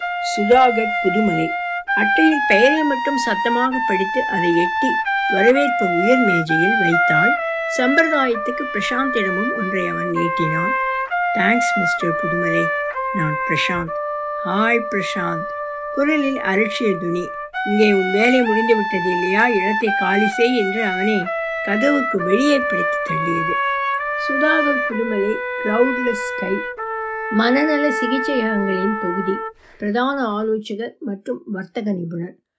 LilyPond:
\new Staff \with { instrumentName = "trumpet" } { \time 4/4 \tempo 4 = 65 f''2 g''8 gis''8 ais''4 | a''4. g''8 f''4 g''8 f''8 | e''4 d''2 c''4 | f''4 d''4 c''4 d''4~ |
d''2. fis''4 | a''4. g''8 fis''4 e''4 | d''4 cis''4 d''4 b'4~ | b'4 a'2. | }